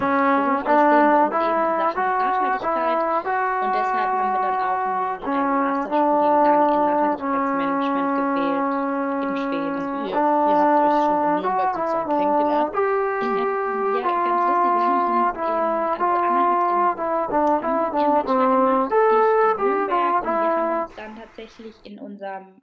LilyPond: \new Staff \with { instrumentName = "trombone" } { \time 4/4 \tempo 4 = 92 cis'4 d'4 e'4 fis'4 | e'4 fis'2. | cis'4 d'2 cis'4~ | cis'2.~ cis'8 d'8~ |
d'4. fis'8 e'8 d'4 g'8~ | g'4. f'2 e'8~ | e'8 f'4. e'8 d'8 e'8 d'8 | c'4 a'4 g'8 f'8 e'4 | }